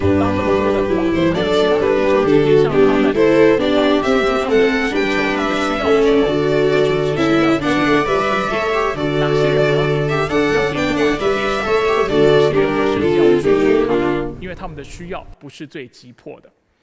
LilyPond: <<
  \new Staff \with { instrumentName = "violin" } { \time 4/4 \tempo 4 = 134 b'2~ b'8 c''8 d''4 | b'4 a'4 g'4 c''4 | d''4 e''4 fis''4 g''4 | e''4. d''2~ d''8 |
e''4 fis''4 e''2 | d''2~ d''8 e''8 fis''4 | g''8 fis''8 e''2 d''4 | ais'4 a'4 g'4 f'4 | }
  \new Staff \with { instrumentName = "viola" } { \time 4/4 g'2. a'4~ | a'8 g'4 fis'8 d'4 a'4 | g'2 a'4 b'4~ | b'4 a'2.~ |
a'4 d''2 cis''4 | a'2. d''4~ | d''2 cis''4 a'4 | g'4 f'4 dis'4 d'4 | }
  \new Staff \with { instrumentName = "viola" } { \time 4/4 d'2 e'4 d'4~ | d'2 b4 e'4 | d'4 c'2 d'4~ | d'4 cis'4 fis'2 |
e'4 d'4 b'4 a'8 g'8 | fis'2~ fis'8 g'8 a'4 | d'4 b'4 a'8 g'8 fis'4 | d'4. c'8 ais2 | }
  \new Staff \with { instrumentName = "tuba" } { \time 4/4 g,4 g4 fis8 e8 fis4 | g4 d4 g4 a4 | b4 c'4 a4 g4~ | g4 a4 d2 |
cis'4 b8 a8 g4 a4 | d2. d'8 cis'8 | b8 a8 g4 a4 d4 | g4 d4 g8 a8 ais4 | }
>>